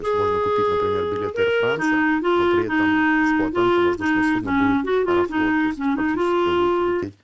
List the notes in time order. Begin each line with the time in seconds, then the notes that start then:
0.02 G#4
1.34 A#4
1.78 D#4
2.21 F4
2.66 D#4
3.52 F4
3.97 D#4
4.42 C#4
4.83 F#4
5.04 F4
5.28 D#4
5.77 C#4
5.95 D#4
6.15 F4